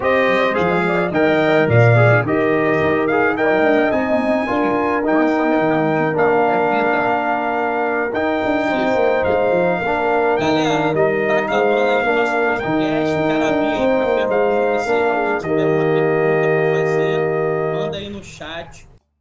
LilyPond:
<<
  \new Staff \with { instrumentName = "trumpet" } { \time 4/4 \tempo 4 = 107 dis''4 f''4 g''4 f''4 | dis''4. f''8 g''4 gis''4~ | gis''4 g''2 f''4~ | f''2~ f''8 g''4.~ |
g''8 f''2 g''8 f''8 dis''8~ | dis''8 f''2 g''4.~ | g''4. f''2 dis''8~ | dis''1 | }
  \new Staff \with { instrumentName = "horn" } { \time 4/4 c''4. d''8 dis''4 d''4 | ais'2 dis''2 | ais'1~ | ais'2.~ ais'8 c''8~ |
c''4. ais'2~ ais'8~ | ais'8 c''4 ais'2~ ais'8~ | ais'8 c''2 ais'8 gis'8 g'8~ | g'1 | }
  \new Staff \with { instrumentName = "trombone" } { \time 4/4 g'4 gis'4 ais'4. gis'8 | g'4. gis'8 ais'4 dis'4 | f'4 dis'2 d'4~ | d'2~ d'8 dis'4.~ |
dis'4. d'4 dis'8 d'8 dis'8~ | dis'4. d'4 dis'4.~ | dis'2~ dis'8 d'4 ais8~ | ais1 | }
  \new Staff \with { instrumentName = "tuba" } { \time 4/4 c'4 f4 dis4 ais,4 | dis4 dis'4. d'8 c'4 | d'4 dis'4 dis4 ais4~ | ais2~ ais8 dis'8 d'8 c'8 |
ais8 gis8 f8 ais4 dis4 g8~ | g8 gis4 ais4 dis4 dis'8 | d'8 c'8 ais8 gis4 ais4 dis8~ | dis1 | }
>>